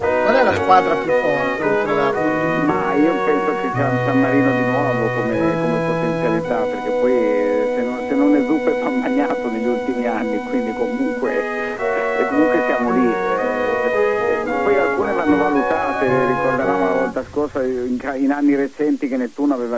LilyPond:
<<
  \new Staff \with { instrumentName = "trumpet" } { \time 4/4 \tempo 4 = 112 b'4 fis''4 dis''4 b'8 cis''8 | dis''4 cis''2 dis''4~ | dis''2 gis''2 | fis''1~ |
fis''1~ | fis''4 dis''4 e''4 dis''4 | cis''4 dis''2 f''4 | fis''4 gis''2 fis''4 | }
  \new Staff \with { instrumentName = "horn" } { \time 4/4 fis'2. gis'8 ais'8 | b'4 ais'2 b'4~ | b'1~ | b'1~ |
b'1~ | b'2 cis''4 b'4 | ais'4 b'4. ais'8 gis'4 | ais'4 b'8 cis''16 dis''16 cis''8 b'8 ais'4 | }
  \new Staff \with { instrumentName = "trombone" } { \time 4/4 dis'4 cis'4 b8 cis'8 dis'8 e'8 | fis'1~ | fis'2 e'2 | dis'1~ |
dis'1~ | dis'4 gis'4 fis'2~ | fis'2 gis'4 cis'4~ | cis'8 fis'4. f'4 cis'4 | }
  \new Staff \with { instrumentName = "tuba" } { \time 4/4 b4 ais4 b4 gis4 | dis8 e8 fis2 b,4~ | b,2 e2 | b1~ |
b1~ | b2 ais4 b4 | fis4 b8 ais8 gis8 ais8 b8 cis'8 | ais8 fis8 cis'4 cis4 fis4 | }
>>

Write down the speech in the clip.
Qual è la squadra più forte oltre la Fortitudo? Ma io penso che sia San Marino di nuovo come, come potenzialità, perché poi eh, se non, se non è Zuppe pan bagnato negli ultimi anni, quindi comunque, e comunque siamo lì. eh, eh, poi alcune vanno valutate, ricordavamo la volta scorsa in, in anni recenti che Nettuno aveva